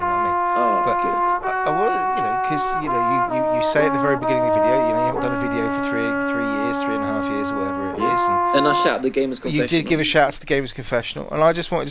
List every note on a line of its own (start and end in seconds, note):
0.00 1.41 F4
1.42 2.83 F#4
2.86 3.29 F4
3.29 3.76 D#4
3.78 4.21 C#4
4.21 5.14 D#4
5.16 7.97 C#4
7.98 8.92 F4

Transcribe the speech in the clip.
You know what I mean? Oh, But- good. I, I want, you know, because you know, you, you, you say at the very beginning of the video, you know, you haven't done a video for three three years, three and a half years, or whatever it is, Yeah. and And I shout the gamers confessional. you did give a shout out to the Gamers Confessional, and I just wanted to